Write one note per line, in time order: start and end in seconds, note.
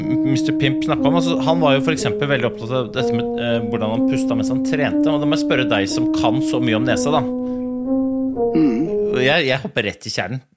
0.00 0.97 D#4
0.97 1.96 C4
1.99 2.96 G#3
2.96 3.94 A#3
3.94 4.89 C4
4.89 5.87 D4
5.90 6.89 D#4
6.89 7.85 B3
7.85 8.34 C4
8.36 8.85 A#3
8.85 9.33 G#3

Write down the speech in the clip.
Mr. Pimp snakka om altså, Han var jo f.eks. veldig opptatt av dette med eh, hvordan han pusta mens han trente. og Da må jeg spørre deg som kan så mye om nesa, da. Mm. Jeg, jeg, hopper rett i kjernen.